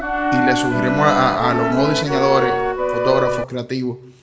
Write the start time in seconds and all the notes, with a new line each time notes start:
0.00 D4 F#4 F#5
0.70 G3 B4 E5
1.37 A3 C#4 A4
1.75 B4
2.05 A#3 F#4 C#5 F#5
2.75 B3 B4 D5